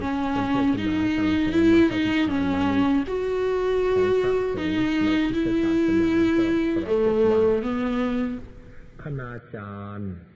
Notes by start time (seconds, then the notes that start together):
0.00 C#4
0.77 D#4
1.52 E4
1.90 D#4
2.28 C#4
3.07 F#4
4.56 D#4
5.33 E4
6.86 A3
7.62 B3